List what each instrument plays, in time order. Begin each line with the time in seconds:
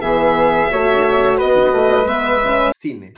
0.00 bassoon E3, horn B3, flute G#4, violin E5
0.70 bassoon A3, horn F#4, flute C#5
1.37 bassoon B3, flute B4, violin D#5
1.71 bassoon A3
2.04 bassoon G#3, horn B3, violin E5
2.42 horn C#4